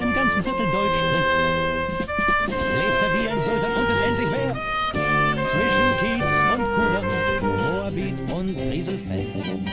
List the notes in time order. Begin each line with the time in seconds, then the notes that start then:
0.00 D5
0.44 C5
2.07 D5
2.50 C5
3.29 A#4
4.53 D#5
4.94 D5
5.36 C5
6.18 D5
6.58 A#4
7.02 C5
7.42 A#4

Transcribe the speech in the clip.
im ganzen Viertel Deutsch spricht. Lebt er wie ein Sultan und ist endlich wer? Zwischen Kiez und Kudamm, Moabit und Rieselfeld.